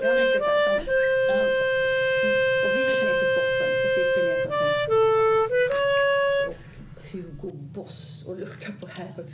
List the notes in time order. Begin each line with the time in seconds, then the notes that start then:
0.00 C5
0.39 D5
0.86 C5
4.49 D5
4.87 A4
5.49 B4
5.69 C#5